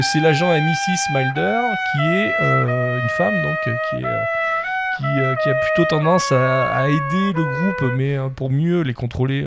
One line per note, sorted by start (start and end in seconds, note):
0.00 1.33 G5
1.35 1.98 F#5
1.98 2.65 E5
2.67 4.00 D#5
4.02 4.63 E5
4.63 4.97 F#5
5.02 5.35 E5
5.35 6.02 D#5
6.02 7.34 C#5
7.34 8.01 B4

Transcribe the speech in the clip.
c'est l'agent M6 Mulder qui est une femme, donc qui est. euh, qui, a plutôt tendance à, aider le groupe, mais euh, pour mieux les contrôler